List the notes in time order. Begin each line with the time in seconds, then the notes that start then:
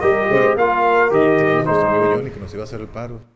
0.00 G3 G4 A#4 D#5
0.27 G#3 C5
0.55 A#3 F4 A#4 F5
1.10 D#3 G4 D#5
1.65 G#3 D#4 G#4 C5